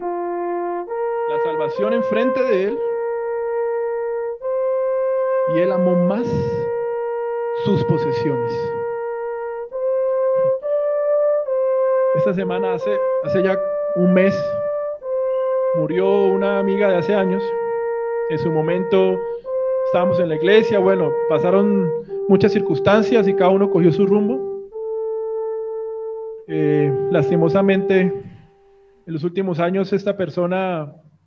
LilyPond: \new Staff \with { instrumentName = "horn" } { \time 4/4 \tempo 4 = 68 f'4 ais'4 c''4 ais'4~ | ais'4 c''2 ais'4~ | ais'2. c''4 | d''4 c''4 ais'8 c''8 d''4~ |
d''4 c''4 ais'2~ | ais'2 c''4 ais'4~ | ais'4 g'2. | a'2 g'2 | }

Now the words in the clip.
La salvación enfrente de él. Y él amó más sus posesiones. Esta semana, hace, hace ya un mes, murió una amiga de hace años. En su momento estábamos en la iglesia, bueno, pasaron muchas circunstancias y cada uno cogió su rumbo. Eh, lastimosamente, en los últimos años esta persona